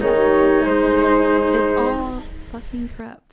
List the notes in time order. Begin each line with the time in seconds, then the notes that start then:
0.00 D#3 D#4 G#4 C#5
0.15 G4
0.65 G#3 G#4 C5